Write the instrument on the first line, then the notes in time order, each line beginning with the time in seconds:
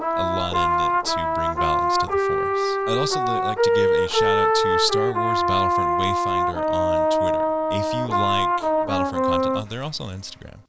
trombone
0.00 E4
0.53 F4
1.05 E4
1.56 F4
2.09 G4
3.10 F#4
3.57 A#4
4.13 A4
4.89 G4
5.14 F4
6.55 D#4
8.10 F4
8.61 D#4
8.86 C#4
9.12 C4